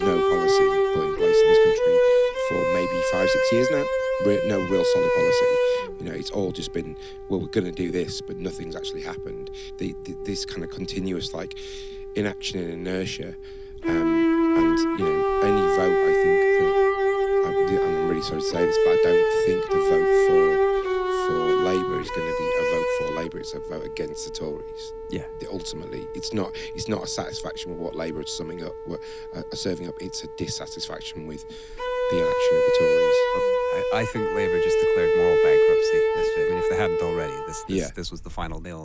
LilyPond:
\new Staff \with { instrumentName = "violin" } { \time 4/4 \tempo 4 = 51 g'4 a'8 b'8 c''2 | b'4 g'2.~ | g'2.~ g'8. e'16~ | e'8. g'2. a'16~ |
a'8. g'4 fis'4 b'4 a'16~ | a'1~ | a'2. b'4~ | b'4 a'2. | }